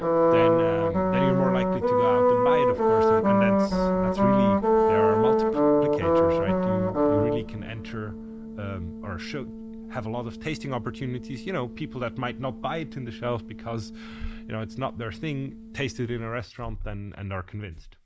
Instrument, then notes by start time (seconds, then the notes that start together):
bassoon
0.00 E3
0.93 F#3
1.80 B3
2.77 A3
3.21 G3
3.70 F#3
4.15 G3
4.61 A3
5.52 D3
6.00 E3
6.45 F#3
6.93 D3
7.38 A3